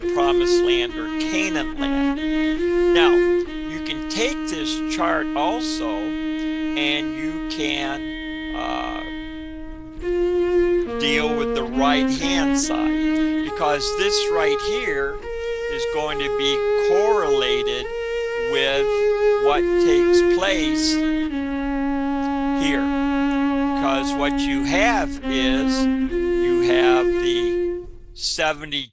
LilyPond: \new Staff \with { instrumentName = "viola" } { \time 4/4 \tempo 4 = 69 f'4 dis'4 cis'8 dis'8 f'4 | dis'1~ | dis'2.~ dis'8 f'8~ | f'8 ais4 c'8 cis'8 dis'4 gis'8~ |
gis'4. ais'4 gis'4.~ | gis'8 ais'4 gis'4 f'4 dis'8~ | dis'8 cis'2.~ cis'8~ | cis'4 c'4 f'2 | }